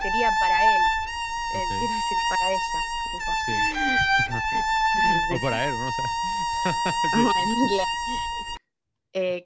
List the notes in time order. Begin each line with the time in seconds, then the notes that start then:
0.00 A5
1.06 A#5
3.19 A5
3.74 G5
4.31 A5
5.35 A#5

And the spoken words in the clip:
quería para él, eh, quiero decir, para ella. Sí. o para él, ¿no? bueno, claro. Eh,